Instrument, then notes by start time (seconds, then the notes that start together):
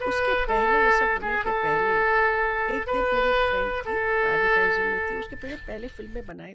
oboe
0.00 B4
0.47 A4
1.21 G#4
1.45 A4
2.86 B4
3.84 A4